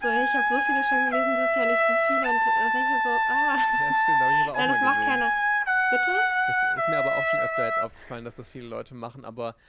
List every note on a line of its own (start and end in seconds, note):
0.00 1.11 G#5
1.11 2.23 E5
2.23 4.50 A5
4.53 5.66 G#5
5.66 6.76 F#5
6.76 7.89 E5